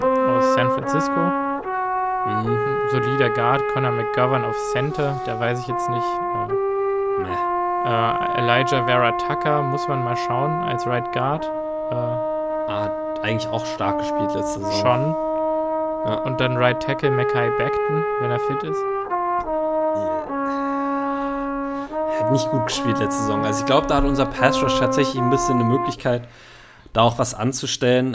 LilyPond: \new Staff \with { instrumentName = "trombone" } { \time 4/4 \tempo 4 = 74 c'4 cis'4 fis'4 gis'4~ | gis'2 fis'4 f'4 | g'4 f'2.~ | f'2 dis'2~ |
dis'4 d'4 dis'2~ | dis'4 gis'2 g'8 f'8 | dis'4 cis'2 dis'4 | cis'2 c'4 f'4 | }